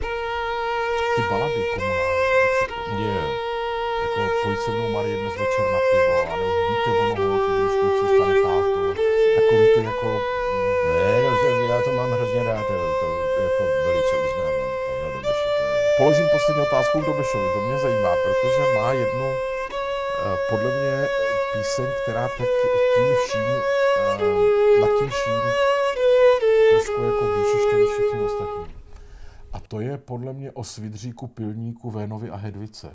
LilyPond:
\new Staff \with { instrumentName = "violin" } { \time 4/4 \tempo 4 = 67 ais'2 c''4 ais'4~ | ais'2 c''4 ais'4 | g'2 a'4 b'4~ | b'2 c''2~ |
c''4 d''2 c''4~ | c''2 cis''2~ | cis''4 b'4 cis''4 gis'4 | cis''4 b'8 a'8 gis'2 | }